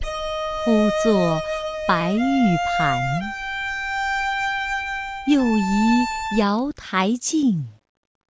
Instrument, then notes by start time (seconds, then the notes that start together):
violin
0.03 D#5
2.17 F5
3.20 G5
5.39 A5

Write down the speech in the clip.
呼作白玉盘。又疑瑶台镜，